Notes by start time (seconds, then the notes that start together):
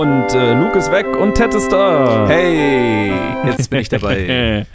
0.00 B3 D4 G4 F5
1.02 C4 E5
2.28 F5
2.56 B3 D4 G5
3.06 C4 E4 D5
3.33 C5